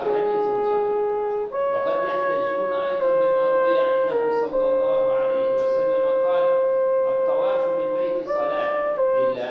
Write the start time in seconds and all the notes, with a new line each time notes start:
0.02 G#4
1.51 C#5
3.00 C5
4.11 A#4
4.51 C5
8.26 D5
8.97 C5